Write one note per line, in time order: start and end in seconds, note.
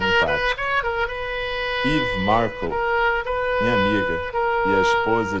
0.00 0.26 A#4
0.27 0.54 B4
0.57 0.83 C#5
0.83 1.07 A#4
1.07 2.69 B4
2.70 3.24 A#4
3.25 4.33 B4
4.33 5.40 A#4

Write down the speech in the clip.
empática. Eve Markle, minha amiga e a esposa